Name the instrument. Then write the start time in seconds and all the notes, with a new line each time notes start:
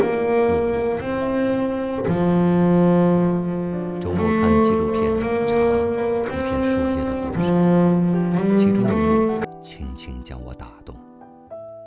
double bass
0.00 A#3
1.00 C4
2.07 F3
4.18 A3
5.22 A#3
6.29 C4
7.34 F3
8.36 G3
8.90 A3